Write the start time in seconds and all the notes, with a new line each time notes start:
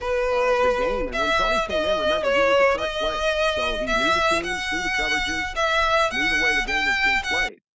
0.00 B4
1.12 E5
1.69 D#5
2.23 C#5
2.78 D#5
3.86 E5
4.43 F#5
5.55 E5
6.10 F#5
6.67 G5
7.23 F#5